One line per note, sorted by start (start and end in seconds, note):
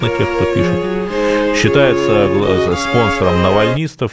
0.00 0.53 A#3
0.00 1.08 F4
0.00 0.54 A#4
0.00 1.09 C#5
0.54 0.81 F3
0.54 2.72 G#4
0.82 1.07 F#3
1.07 1.61 G#3
1.07 1.63 D#4
1.07 1.63 C5
1.63 2.71 C#3
1.63 2.42 F4
1.63 2.42 C#5
2.42 2.69 F#4
2.42 2.69 D#5
2.69 3.24 C#4
2.69 3.77 G#4
2.69 3.23 C#5
2.69 3.22 F5
3.22 3.51 C4
3.22 3.77 C5
3.22 3.76 D#5
3.53 3.77 C#4